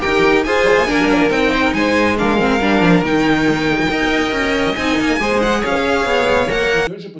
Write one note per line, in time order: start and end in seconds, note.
0.00 0.46 D#4
0.00 0.43 G4
0.00 0.45 A#4
0.00 0.43 G5
0.43 0.88 F4
0.43 0.86 G#4
0.43 0.86 C5
0.43 1.30 G#5
0.86 1.30 A#3
0.86 1.30 D4
0.86 1.51 A#4
1.30 1.73 C4
1.30 2.16 D#4
1.30 1.73 G5
1.52 1.62 C5
1.62 1.73 A#4
1.73 2.59 G#3
1.73 2.18 C5
1.73 2.16 G#5
2.18 2.38 D4
2.18 3.89 A#4
2.18 3.04 F5
2.38 2.60 C4
2.61 2.81 G3
2.61 3.04 D4
2.81 3.00 F3
3.00 3.87 D#3
3.00 3.90 D#4
3.00 4.75 G5
3.89 4.31 D#4
3.89 4.76 A#4
3.89 5.19 D#5
4.31 4.75 C#4
4.75 4.99 C4
4.75 5.19 D#4
4.75 5.40 G#5
4.99 5.20 A#3
5.19 5.63 G#3
5.19 6.48 G#4
5.19 5.60 C5
5.42 5.63 F#5
5.60 6.05 C#4
5.60 6.87 C#5
5.60 6.50 F5
6.05 6.48 B3
6.48 6.87 A#3
6.48 6.87 A#4
6.48 6.87 F#5